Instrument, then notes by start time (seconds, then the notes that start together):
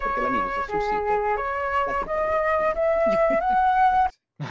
flute
0.00 C#5
0.68 G#4
1.36 C#5
2.06 D#5
2.75 E5
3.40 F#5